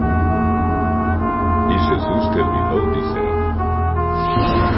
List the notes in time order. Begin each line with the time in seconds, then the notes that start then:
0.00 F#4
1.19 F4
1.98 D#4
2.37 F4
2.75 G4
3.14 G#4
3.57 F#4
3.95 F4